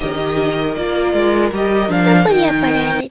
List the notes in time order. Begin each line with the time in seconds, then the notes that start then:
0.00 D#3 G4 A#4 D#5
0.74 A#3 F4 D5
1.13 G#3
1.52 G3 G4 D#5
1.88 F3 D4 F5
2.26 D#3 D#4 G5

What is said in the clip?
decir. No podía parar de